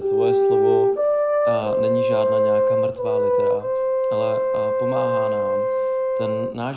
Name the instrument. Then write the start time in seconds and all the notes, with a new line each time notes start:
horn
0.00 G4
0.96 D5
1.63 C5
2.95 B4
3.60 C5